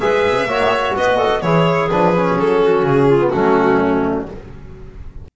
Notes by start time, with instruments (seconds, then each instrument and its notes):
0.00 double bass G#3, trombone G#4, clarinet B4, violin E5
0.45 double bass A#3, trombone F#4, clarinet C#5
0.95 double bass B3, clarinet B4, violin D#5
1.17 clarinet A4
1.41 double bass E3, trombone E4, clarinet G#4, violin C#5
1.90 double bass F3, trombone D4, violin B4
2.16 trombone C#4
2.38 double bass F#3, violin A4
2.62 clarinet F#4
2.82 double bass C#3, violin G#4
3.08 clarinet F4
3.19 trombone B3
3.29 double bass F#3, trombone A3, clarinet C#4, violin F#4